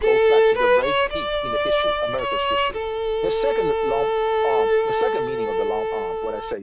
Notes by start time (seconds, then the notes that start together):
0.01 A4
0.55 B4
0.82 C#5
1.09 D5
2.18 C#5
2.73 A4